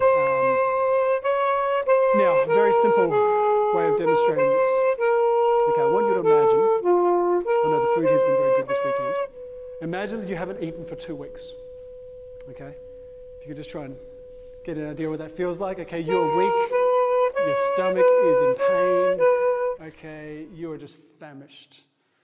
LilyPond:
\new Staff \with { instrumentName = "saxophone" } { \time 4/4 \tempo 4 = 97 c''2 cis''4 c''4 | ais'4 gis'4. ais'8 c''4 | ais'2 a'4 f'4 | ais'4 c''4 cis''4 b'4~ |
b'1~ | b'1~ | b'2 ais'4 b'4 | cis''4 b'4 cis''4 b'4 | }